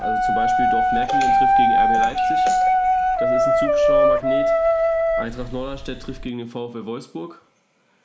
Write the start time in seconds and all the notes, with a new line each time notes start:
0.00 F#5
1.06 G5
2.11 F#5
3.16 E5
3.67 D5
4.21 E5